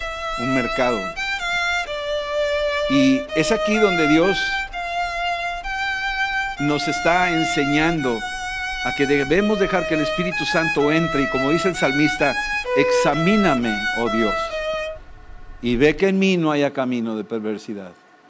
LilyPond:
\new Staff \with { instrumentName = "violin" } { \time 4/4 \tempo 4 = 128 e''2~ e''8 g''8 f''4 | d''2. dis''4 | f''4 g''4 f''2 | g''2 f''2~ |
f''4 fis''2. | dis''2 gis''4 e''4~ | e''4 fis''4 gis''4 b'4 | e''4 fis''4 e''4 dis''4 | }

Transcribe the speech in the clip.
un mercado. Y es aquí donde Dios nos está enseñando a que debemos dejar que el Espíritu Santo entre y como dice el salmista, examíname, oh Dios, y ve que en mí no haya camino de perversidad.